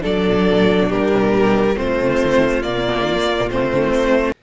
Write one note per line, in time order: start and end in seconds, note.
0.00 0.90 F#3
0.00 1.74 D4
0.00 0.88 A4
0.00 0.91 D5
0.88 1.76 G3
0.88 1.75 G4
0.88 1.78 A#4
1.76 2.63 A3
1.76 2.62 C4
1.76 4.32 F4
1.76 2.62 C5
2.62 3.50 A#3
2.62 3.49 D5
3.50 4.32 A3
3.50 4.32 C4
3.50 4.32 C5